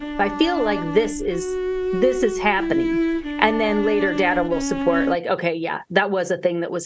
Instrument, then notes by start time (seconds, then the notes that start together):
viola
0.00 D4
1.29 F#4
2.58 E4
3.23 D4
4.50 C#4